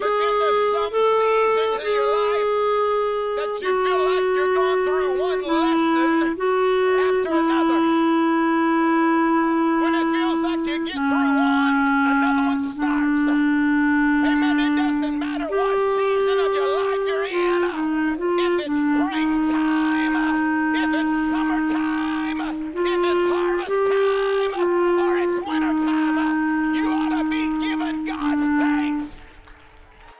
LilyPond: \new Staff \with { instrumentName = "clarinet" } { \time 4/4 \tempo 4 = 66 gis'4 a'4 gis'2 | fis'2 e'4 fis'4 | e'1 | cis'2 d'2~ |
d'4 g'2 f'8 dis'8 | f'8 d'8 dis'2.~ | dis'4 f'4 g'4 f'4 | dis'2. d'4 | }